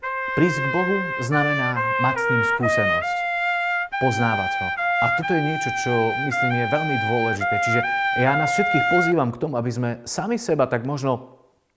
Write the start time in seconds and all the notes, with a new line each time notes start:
0.02 C5
1.30 D5
1.75 C5
2.15 A#4
2.61 D#5
3.01 F5
3.91 G5
4.77 F5
5.22 G5
6.31 F5
6.50 G5
7.39 F5
7.83 G5
8.26 F5